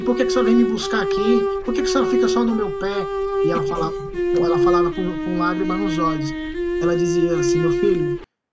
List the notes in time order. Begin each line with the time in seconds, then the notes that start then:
0.00 F#4
0.80 G4
1.66 F#4
2.49 G4
4.13 F4
4.91 D#4
6.53 F4